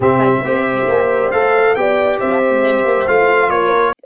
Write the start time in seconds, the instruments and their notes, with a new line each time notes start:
0.00 tuba C3, trombone C4, horn G4, trumpet E5
0.41 tuba C4, trombone G4, horn C5
0.88 tuba A#3
1.31 tuba A3, trombone A4, trumpet F5
1.75 tuba B3, trombone G4, horn D5, trumpet G5
2.19 tuba C4, horn C5, trumpet E5
2.84 tuba A#3
3.07 tuba A3, trombone F4, trumpet F5
3.49 tuba A#3, horn A#4, trumpet C#5